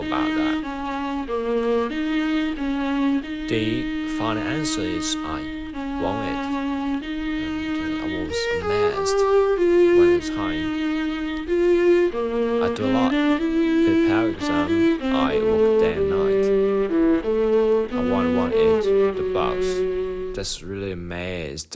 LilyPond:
\new Staff \with { instrumentName = "viola" } { \time 4/4 \tempo 4 = 94 dis'4 cis'4 ais4 dis'4 | cis'4 dis'2.~ | dis'4 cis'2 dis'4~ | dis'4 ais'8 gis'8 g'4 f'4 |
dis'2 f'4 ais4 | c'8 d'8 e'4. d'8 e'8 c'8 | a4 g4. e8 a4 | b4 a8 g8 fis2 | }